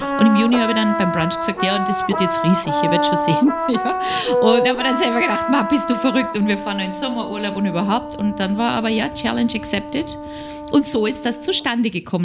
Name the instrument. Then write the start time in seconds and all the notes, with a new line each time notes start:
trombone
0.00 C#4
0.54 E4
1.57 F#4
2.12 E4
2.65 D4
3.47 E4
3.73 F#4
4.24 B3
4.78 E4
6.36 D4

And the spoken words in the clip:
und im Juni habe ich dann beim Brunch gesagt, ja, das wird jetzt riesig, ihr werdet schon sehen. ja. Und haben wir dann selber gedacht, ma, bist du verrückt und wir fahren noch in Sommerurlaub und überhaupt. Und dann war aber ja, Challenge accepted. Und so ist das zustande gekommen.